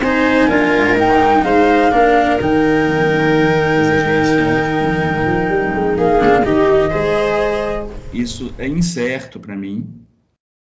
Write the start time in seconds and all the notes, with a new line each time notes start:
0.00 C4 D#4 C5 G#5
0.47 D4 F4 A#4
0.95 D#4 G5
1.43 G#3 C5 F5
1.91 A#3 D4 A#4
2.40 D#3 D#4 G5
5.25 F3
5.49 G3
5.74 G#3
5.97 A#3 G#4 F5
6.19 D4
6.44 D#3 D#4 G4 D#5
6.90 G#3 G#4 C5